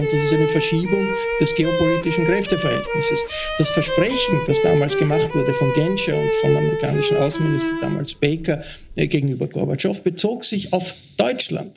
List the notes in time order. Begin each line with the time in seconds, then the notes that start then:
0.00 A4
0.84 A#4
1.62 C5
2.03 A#4
2.45 D5
2.86 A#4
3.29 D#5
3.64 D5
3.86 C5
4.09 B4
4.47 A4
4.88 G4
5.10 A4
5.29 B4
6.09 A4
6.90 G#4
7.32 E4